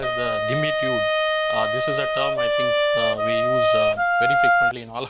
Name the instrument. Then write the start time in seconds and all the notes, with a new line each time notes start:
clarinet
0.01 D#5
2.36 D5
3.16 D#5
3.96 F5